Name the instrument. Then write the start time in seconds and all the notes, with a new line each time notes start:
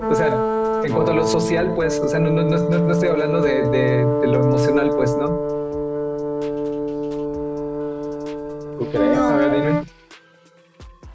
bassoon
0.00 A3
0.87 A2
1.79 D3
8.93 D4